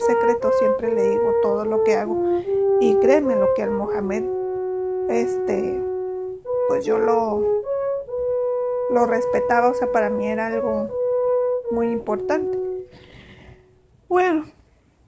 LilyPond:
\new Staff \with { instrumentName = "horn" } { \time 4/4 \tempo 4 = 149 ais'4 c''4 ais'2 | a'4 f'4 g'2 | c''4 ais'8 gis'8 fis'2~ | fis'1 |
b'4 a'4 gis'4 cis''4 | b'1~ | b'2 cis''4 b'4~ | b'4 ais'4 fis'2 | }